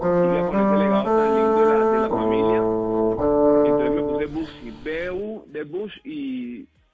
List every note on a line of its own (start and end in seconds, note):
0.00 0.51 F3
0.51 1.03 G3
1.03 2.09 A3
2.10 3.15 A2
3.17 4.22 D3